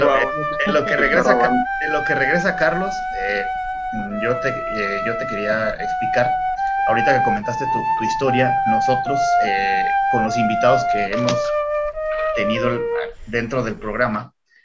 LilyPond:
\new Staff \with { instrumentName = "flute" } { \time 4/4 \tempo 4 = 146 d''2 e''4 fis''4 | g''2 fis''2~ | fis''2 e''2~ | e''2 fis''2 |
g''2 a''2 | g''2 f''4 g''4~ | g''4 f''2 d''4~ | d''4 dis''4 d''8 c''8 ais'4 | }